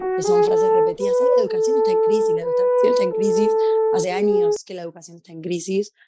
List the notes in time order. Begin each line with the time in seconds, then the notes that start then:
0.00 F#4
0.24 G#4
0.46 A4
0.98 B4
1.46 A4
2.41 B4
3.10 A4
4.09 G#4